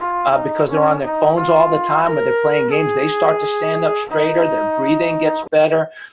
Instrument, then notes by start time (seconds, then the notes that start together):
trombone
0.00 F4
0.33 D#4
0.68 C#4
1.02 D#4
1.36 F4
2.05 A#4
2.71 G#4
4.10 D#4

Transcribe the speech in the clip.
uh, because they're on their phones all the time or they're playing games, they start to stand up straighter, their breathing gets better.